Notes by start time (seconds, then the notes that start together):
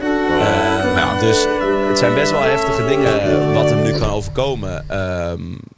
0.00 D4 F#4 A4 F#5
0.39 C#4 E4
0.81 B3 D4 B4
1.20 A3
1.59 G3 E5
2.39 A3 C#4 A4
2.81 G4
3.20 D3 A3 F#4 D5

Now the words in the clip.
Oh. Eh, nou. Dus het zijn best wel heftige dingen wat hem nu kan overkomen. Ehm,